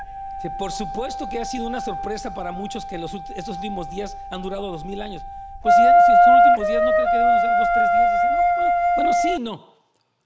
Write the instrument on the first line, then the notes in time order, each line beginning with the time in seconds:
flute
0.00 G5
5.63 F5
6.58 D#5
7.04 F5